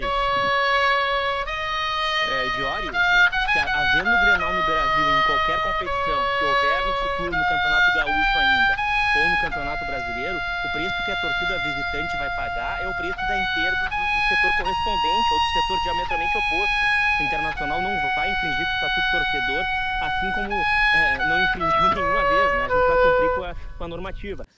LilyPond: \new Staff \with { instrumentName = "oboe" } { \time 4/4 \tempo 4 = 82 cis''2 dis''2 | f''8 fis''16 gis''16 fis''8 f''8 dis''2 | cis''2 f''4 g''4 | gis''4 f''2.~ |
f''2 fis''4 gis''4 | ais''2 gis''2 | fis''1 | gis''4 fis''8 e''8 cis''4 b'4 | }